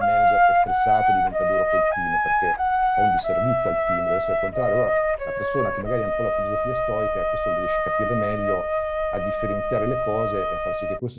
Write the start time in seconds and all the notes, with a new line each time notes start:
0.00 F5
0.65 F#5
1.31 D#5
1.91 G#5
2.57 F#5
3.22 E5
4.52 D#5
5.18 C#5
5.84 D#5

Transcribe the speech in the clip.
manager è stressato, diventa duro col team, perché fa un disservizio al team, deve essere il contrario. Allora la persona che magari ha un po' la filosofia stoica, questo lo riesce a capire meglio, a differenziare le cose e a far sì che questo